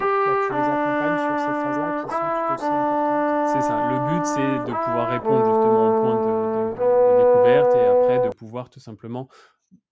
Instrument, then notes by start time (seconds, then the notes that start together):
trombone
0.00 G4
0.51 D4
2.10 E4
2.59 D4
4.72 E4
5.22 A3
6.76 B3